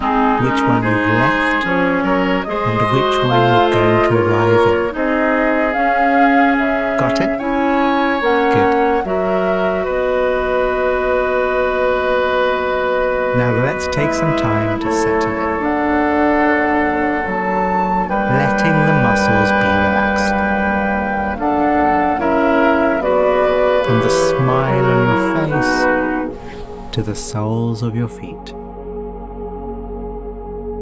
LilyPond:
<<
  \new Staff \with { instrumentName = "flute" } { \time 4/4 \tempo 4 = 73 gis'8 ais'8 c''4 cis''4 dis''4 | f''8 dis''8 cis''4 dis''4 f''4 | e''4 gis''4 fis''4 e''4 | dis''1~ |
dis''4 e''4 cis''4 fis''4~ | fis''4 a''4 g''2~ | g''2 fis''4 e''4 | d''4 cis''2 b'4 | }
  \new Staff \with { instrumentName = "oboe" } { \time 4/4 dis'4 gis'4. ais'8 c''4~ | c''4 ais'4 gis'2~ | gis'4 cis''2 ais'4 | b'1~ |
b'2 a'2~ | a'2 b'2~ | b'2 a'4 ais'4 | b'2 ais'4 fis'4 | }
  \new Staff \with { instrumentName = "clarinet" } { \time 4/4 c'8 cis'8 dis'4 cis'4 gis'8 fis'8 | f'2 dis'4 cis'4~ | cis'4 e'4 cis'4 fis'4~ | fis'1~ |
fis'4 e'2 d'4~ | d'1~ | d'2. e'4 | fis'4 g'4 fis'8 e'8 dis'4 | }
  \new Staff \with { instrumentName = "bassoon" } { \time 4/4 gis2 f8 fis8 gis4 | a4 ais4 c'4 cis'4 | cis4 cis'4 ais4 fis4 | b1~ |
b4 gis4 a4 d'4~ | d'4 fis4 g2~ | g2 d'4 cis'4 | b4 e4 fis4 b,4 | }
>>